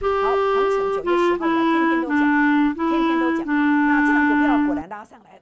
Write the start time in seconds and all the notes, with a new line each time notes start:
0.01 G4
1.03 F4
1.38 E4
2.05 D4
2.75 E4
3.44 D4